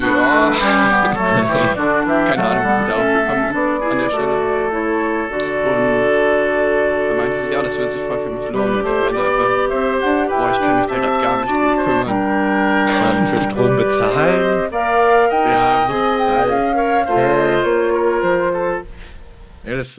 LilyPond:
<<
  \new Staff \with { instrumentName = "flute" } { \time 4/4 \tempo 4 = 102 b'2 cis''4 d''8 e''8 | fis''4 e''4 d''2 | cis''4 d''2.~ | d''1~ |
d''8 e''8 fis''8 g''4 a''4.~ | a''8 g''2~ g''8 d''4 | dis''4 f''4 g''4 gis''8 g''8 | f''4. dis''8 cis''4 c''4 | }
  \new Staff \with { instrumentName = "oboe" } { \time 4/4 fis'4 g'4 a'8 g'8 fis'8 g'8 | a'2~ a'8 gis'8 a'4~ | a'1~ | a'2~ a'8 b'8 c''8 d''8~ |
d''8 c''4 b'4 e''4 d''8 | c''8 ais'2~ ais'8 b'4 | c''4 d''4 dis''2~ | dis''8 cis''8 c''4. ais'4 a'8 | }
  \new Staff \with { instrumentName = "clarinet" } { \time 4/4 d'4 cis'8 b8 a4 d'4 | a8 b8 cis'8 b16 cis'16 d'8 e'8 fis'4 | e'4 fis'2.~ | fis'2~ fis'8 g'4.~ |
g'2.~ g'8 fis'8~ | fis'8 d'2~ d'8 g'4~ | g'4 ais'2 gis'4~ | gis'8 ais'8 f'2. | }
  \new Staff \with { instrumentName = "bassoon" } { \time 4/4 b8 a8 g4 fis8 e8 d8 e8 | fis8 g8 a4 b4 a4~ | a4 d2.~ | d2~ d8 g8 a8 b8~ |
b8 c'8 d'8 e'8 d'8 c'4 d'8~ | d'8 g2.~ g8 | c'4 ais4 dis'4 c'4 | cis'4 a4 ais4 f4 | }
>>